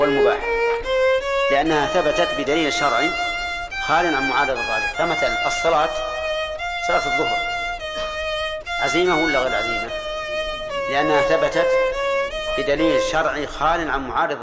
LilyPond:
\new Staff \with { instrumentName = "violin" } { \time 4/4 \tempo 4 = 146 gis'4 ais'4 c''4 cis''4 | dis''2 f''2~ | f''4 g''2 gis''4 | f''2 dis''2 |
f''2. dis''4~ | dis''4 f''4 fis''4 f''4 | dis''2 cis''2 | c''4 cis''4 dis''4 c''4 | }